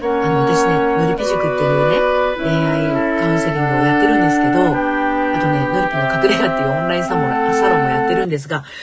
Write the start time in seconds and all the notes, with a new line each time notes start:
0.00 A#3 C#4 C#5 F#5
1.17 B3 F#4 B4 D5
2.35 C#4 E4 E5
2.93 A4
3.54 D4 F#5
4.71 B3 G4 G5
5.90 C4 E5
7.08 A3 A4 F#5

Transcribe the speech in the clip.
あの私ねのりぴ塾っていうね恋愛カウンセリングをやってるんですけどあとねのりぴの隠れ家っていうオンラインサロンもやってるんですが